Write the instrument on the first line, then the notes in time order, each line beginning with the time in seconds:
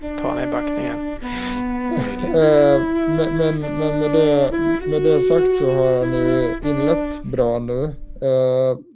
viola
0.00 D4
1.21 B3
2.39 E4
3.61 D4
4.51 E4
4.81 F#4
6.01 E4
6.63 D4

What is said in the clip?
Ta han i backningen. Ja, eh, men, men, men med, det, med det sagt så har han ju inlett bra nu. Uh,